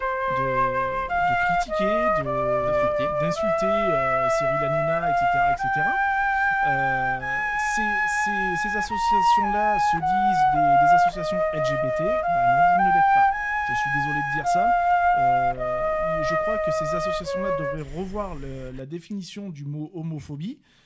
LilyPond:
\new Staff \with { instrumentName = "flute" } { \time 4/4 \tempo 4 = 108 c''2 f''4 dis''4 | d''2 e''2~ | e''4 f''4 g''2~ | g''4 gis''2. |
ais''4 gis''4 fis''4 f''4 | dis''2 f''4 g''4 | gis''2 f''2 | dis''2. cis''4 | }